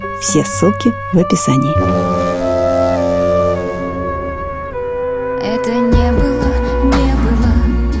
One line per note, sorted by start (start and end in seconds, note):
0.00 1.16 C#5
1.19 2.36 D5
2.39 2.96 E5
2.96 3.55 D5
3.55 4.72 C#5
4.72 7.06 B4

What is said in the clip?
Все ссылки в описании. Это не было, не было,